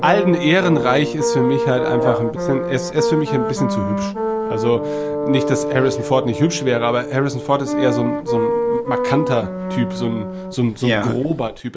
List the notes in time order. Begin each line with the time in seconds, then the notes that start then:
0.00 F3
0.56 A#2
1.17 A#3
1.74 D#3
2.34 F3
2.95 A#3
3.24 A3
3.55 G3
4.13 A3
4.72 D3
7.64 D4
8.25 A#3
8.83 B3
9.39 F#3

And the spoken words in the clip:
Alten Ehrenreich ist für mich halt einfach ja. ein bisschen, er ist, er ist für mich ein bisschen zu hübsch. Also nicht, dass Harrison Ford nicht hübsch wäre, aber Harrison Ford ist eher so ein, so ein markanter Typ, so ein, so ein, so ein ja. grober Typ.